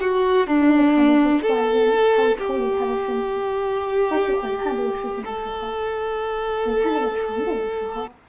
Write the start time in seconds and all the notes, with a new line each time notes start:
0.00 F#4
0.46 D4
1.42 A4
2.37 G4
5.24 A4